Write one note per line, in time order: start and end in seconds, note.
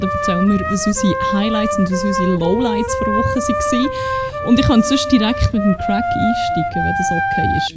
0.00 0.45 D5
0.45 0.93 D#5
0.95 1.40 C5
1.40 1.88 D5
1.90 2.38 C5
2.41 2.87 A#4
2.87 3.35 C5
3.35 3.82 D5
3.82 4.30 C5
4.31 5.51 D5
5.52 5.76 D#5
5.77 6.72 F5
6.72 7.68 G5